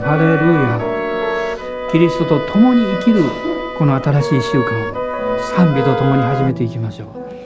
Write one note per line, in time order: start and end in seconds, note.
0.00 0.40 C#4
0.00 0.78 F#4
0.00 0.78 B4
0.00 0.77 D5
0.40 0.79 B3
0.77 1.58 A#3
0.77 5.72 F#4
0.77 1.56 C#5
0.77 1.56 E5
1.56 4.14 B3
1.56 4.13 B4
1.56 4.14 D#5
4.14 4.91 A#3
4.14 4.93 C#5
4.91 5.70 B3
4.91 6.51 B4
4.91 5.70 D#5
5.70 6.11 A#3
5.70 6.50 G#4
5.70 6.49 F5
6.11 6.51 G#3